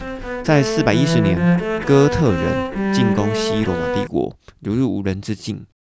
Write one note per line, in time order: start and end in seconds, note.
0.00 0.21 C4
0.22 0.45 B3
0.47 0.91 A3
0.91 1.36 E3
1.36 1.59 F3
1.59 1.81 A3
1.83 2.25 B3
2.25 2.71 C4
2.74 3.17 G3
3.17 3.62 A3
3.66 4.07 B3